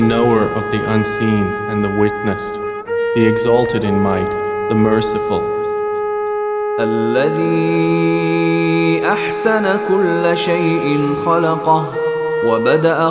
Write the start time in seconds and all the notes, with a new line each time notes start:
0.00 G#4
2.86 A#4
3.83 G#4
11.92 A#4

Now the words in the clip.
knower of the unseen and the witnessed, the exalted in might, the merciful, الذي احسن كل شيء خلقه وبدا